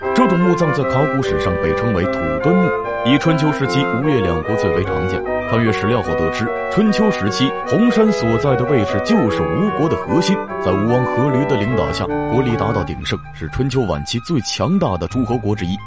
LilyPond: <<
  \new Staff \with { instrumentName = "trumpet" } { \time 4/4 \tempo 4 = 149 c''4. d''8 e''4 d''4~ | d''4 e''4 f''4 g''4~ | g''4 f''4 cis''4 dis''4 | fis''4 dis''4 cis''4 dis''4 |
e''4 dis''4 cis''4 dis''4 | e''4 fis''8 e''8 dis''4 cis''4~ | cis''4 b'4 cis''4 d''4 | e''2 fis''2 | }
  \new Staff \with { instrumentName = "horn" } { \time 4/4 g'4 a'8 b'8 c''4 b'4~ | b'4 c''2 d''4 | c''8 ais'8 a'4 f'4 gis'4 | fis'4. b'8 ais'4 b'4 |
cis''4 b'4 ais'4 b'4~ | b'4 cis''4. b'4. | ais'4 b'8 a'8 g'4 fis'4 | b'4 a'2. | }
  \new Staff \with { instrumentName = "trombone" } { \time 4/4 e'4 f'4 g'2~ | g'2 f'2 | e'4 c'4 ais4 b4 | cis'4 dis'8 e'8 fis'2~ |
fis'1 | gis'4 fis'4. gis'16 a'16 gis'4 | fis'8 e'8 d'4 e'4 d'4~ | d'4 cis'4 d'4 cis'4 | }
  \new Staff \with { instrumentName = "tuba" } { \time 4/4 c'4 f4 c'4 g4~ | g4 c'4 a4 ais4 | c'4 f4 ais4 gis4 | ais4 b4 fis4 b4 |
ais4 b4 fis4 b8 ais8 | gis4 ais4 b4 e4 | fis4 g4 fis8 e8 b4 | g4 a4 d2 | }
>>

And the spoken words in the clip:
这种墓葬在考古史上被称为土墩墓，以春秋时期吴越两国最为常见。翻阅史料后得知，春秋时期红山所在的位置就是吴国的核心，在吴王阖闾的领导下，国力达到鼎盛，是春秋晚期最强大的诸侯国之一。